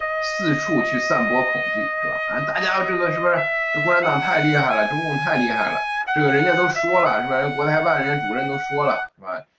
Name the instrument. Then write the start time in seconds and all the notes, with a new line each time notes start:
trumpet
0.00 D#5
3.36 E5
4.03 F#5
4.69 G#5
6.06 F#5
6.75 E5
7.05 F#5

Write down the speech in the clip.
四处去散播恐惧是吧？啊，大家这个是不是这共产党太厉害了，中共太厉害了？这个人家都说了是吧？人国台办人主任都说了是吧？